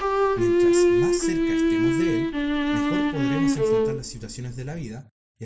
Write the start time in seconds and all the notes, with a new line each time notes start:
0.00 G4
0.37 F4
1.21 E4
2.32 D4
3.14 C#4
3.57 A3